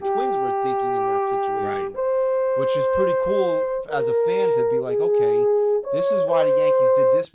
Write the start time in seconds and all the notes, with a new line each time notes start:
0.00 G4
1.94 C5
3.89 A#4
4.85 G#4
5.83 C#5
6.28 C5